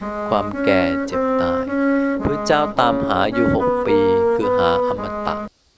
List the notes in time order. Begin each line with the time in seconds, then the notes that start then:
0.00 G#3
0.52 C#4
1.11 C4
1.66 C#4
2.18 G#3
2.75 C#3
3.30 C#4
3.58 B3
3.86 A#3
4.40 B3
4.97 G#3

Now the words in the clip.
ความแก่เจ็บตายพระเจ้าตามหาอยู่หกปีคือหาอมตะ